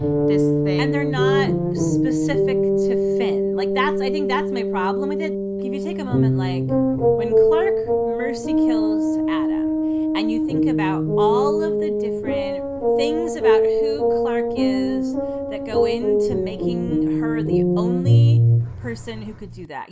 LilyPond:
\new Staff \with { instrumentName = "tuba" } { \time 4/4 \tempo 4 = 103 d2 g8 f8 e16 dis8. | g1~ | g2~ g8 c4 c'8 | ais8 a4 ais4 dis'4.~ |
dis'2 dis4 gis4~ | gis4 cis'4 ais4 a4 | ais4 c'4 cis'4 ais8 gis8 | fis8 f8 dis4 f4 ais,4 | }